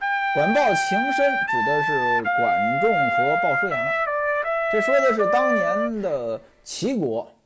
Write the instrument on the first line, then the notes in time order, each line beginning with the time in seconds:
trumpet
0.00 G5
1.47 A5
2.24 F5
3.70 E5
4.06 D5
4.44 E5
5.18 D5